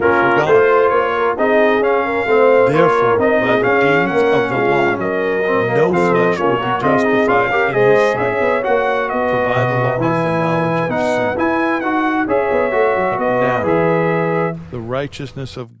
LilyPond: <<
  \new Staff \with { instrumentName = "trumpet" } { \time 4/4 \tempo 4 = 132 ais'4 c''4 cis''4 dis''4 | f''2 cis''4 dis''4 | f''4 fis''4 f''4 dis''4~ | dis''4 f''8 dis''8 cis''4 dis''4 |
f''4 dis''4 e''4 fis''4 | dis''2 gis''2 | fis''4 gis''4 fis''4 e''4~ | e''4 dis''4 e''2 | }
  \new Staff \with { instrumentName = "horn" } { \time 4/4 f'4 c''4. ais'8 gis'4~ | gis'8 ais'8 c''4 ais'4. gis'8~ | gis'4 ais'4 f'4 ais'4~ | ais'4 a'4 f'8 ais'8 gis'4~ |
gis'8 ais'8 c''4 cis''2 | b'1~ | b'2. cis''4~ | cis''4 b'2. | }
  \new Staff \with { instrumentName = "trombone" } { \time 4/4 cis'4 f'2 dis'4 | cis'4 c'4 f'4 dis'4 | cis'1 | c'8 ais8 c'4 cis'8 fis'8 f'8 dis'8 |
f'8 g'8 gis'2 fis'4~ | fis'2 e'2 | dis'4 e'4 fis'4 gis'4 | fis'2 gis'2 | }
  \new Staff \with { instrumentName = "tuba" } { \time 4/4 ais4 a4 ais4 c'4 | cis'4 a4 ais4 c'4 | cis'4 ais4 gis4 fis4~ | fis4 f4 ais4 c'4 |
cis'4 gis4 cis'8 b8 ais4 | b4 b,4 e2 | b4 e'4 dis'4 cis'8 b8 | a8 fis8 b4 e2 | }
>>